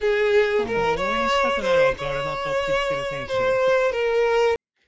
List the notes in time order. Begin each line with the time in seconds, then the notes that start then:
0.01 G#4
0.67 A#4
0.96 C#5
1.61 C5
1.97 C#5
3.28 C5
3.92 A#4